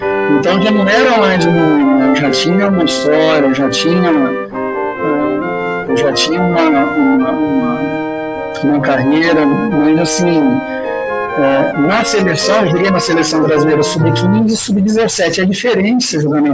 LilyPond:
<<
  \new Staff \with { instrumentName = "trumpet" } { \time 4/4 \tempo 4 = 133 b'4 e''4. f''8 g''4 | f''2 e''2 | d''2 c''2 | f''4 d''8 dis''8 f''2 |
g''2.~ g''8 gis''8~ | gis''4. g''2~ g''8 | gis''4 g''4 f''4 dis''4 | cis''4 c''8 cis''16 dis''16 c''4 ais'4 | }
  \new Staff \with { instrumentName = "horn" } { \time 4/4 g'2 a'4 g'4 | d''4 c''8 b'8 c''2 | b'2 g'4 f'8 g'8 | a'4 f'4 ais'2~ |
ais'2.~ ais'8 c''8~ | c''8 ais'2. c''8~ | c''4 cis''8 dis''8 gis'8 cis''8 ais'8 c''8~ | c''8 ais'4 a'16 g'16 a'4 f'4 | }
  \new Staff \with { instrumentName = "trombone" } { \time 4/4 d'4 c'2 d'8 e'8 | f'8 a'8 g'2.~ | g'2 dis'8 d'8 c'4~ | c'4 ais8 c'8 d'8 dis'8 f'8 d'8 |
dis'1~ | dis'8 f'4 dis'2~ dis'8~ | dis'8 f'4 dis'8 cis'4. c'8 | cis'8 f'8 fis'8 c'8 f'8 dis'8 d'4 | }
  \new Staff \with { instrumentName = "tuba" } { \time 4/4 g4 c'8 b8 a4 b8 cis'8 | d'4 g4 c'2 | g2 c'8 ais8 a8 g8 | f4 ais4. c'8 d'8 ais8 |
dis'8 dis4 dis'4 cis'4 c'8~ | c'8 d'4 dis'4. d'8 c'8 | ais8 gis8 ais8 c'8 cis'8 ais8 g8 a8 | ais4 dis4 f4 ais,4 | }
>>